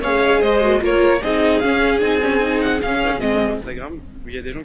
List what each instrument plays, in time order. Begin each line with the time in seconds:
0.00 cello C#4, viola G#4, violin C#5 F5
0.40 cello G#3, violin C5 D#5
0.61 viola F#4
0.79 cello A#3, viola F4, violin A#4 C#5
1.21 cello C4, viola D#4, violin G#4 D#5
1.59 viola C#4, cello C#4, violin F5
2.00 cello C4, viola D#4, violin G#5
2.22 viola C#4
2.40 viola D#4
2.61 violin F#5
2.81 cello C#4, viola C#4, violin F5
3.20 cello G#3, viola C4, violin D#5